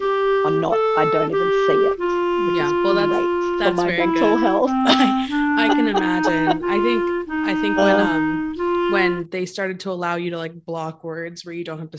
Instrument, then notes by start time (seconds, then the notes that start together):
clarinet
0.00 G4
0.69 A4
1.30 G4
1.97 F4
3.96 E4
4.62 C4
5.27 D4
5.93 D#4
6.59 F4
7.26 D#4
8.55 F4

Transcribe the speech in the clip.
on not. I don't even see it, which yeah. is Well, that's great for that's my very mental good. health. I, I can imagine. I think I think when Uh. um when they started to allow you to like block words where you don't have to